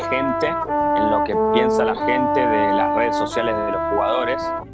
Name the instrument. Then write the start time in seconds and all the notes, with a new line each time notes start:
trombone
0.00 E4
0.67 D4
1.29 A3
1.98 D4
3.31 E4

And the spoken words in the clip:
gente, en lo que piensa la gente de las redes sociales de los jugadores.